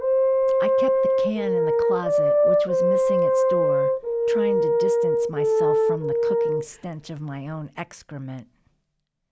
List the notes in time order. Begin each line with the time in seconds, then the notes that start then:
0.00 C5
1.35 A#4
2.03 D5
2.68 C5
4.03 A#4
5.33 A4
6.00 A#4